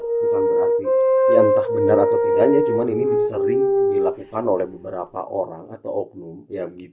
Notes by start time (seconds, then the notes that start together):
0.00 A#4
0.83 C5
1.64 A#4
2.90 G#4
3.33 G4